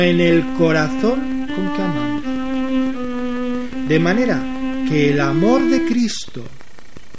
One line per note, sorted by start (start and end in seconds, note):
0.00 1.47 C4
1.47 2.21 D4
2.23 2.94 C4
2.94 3.68 B3
3.71 5.19 C4
5.19 5.93 E4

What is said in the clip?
en el corazón con que amamos. De manera que el amor de Cristo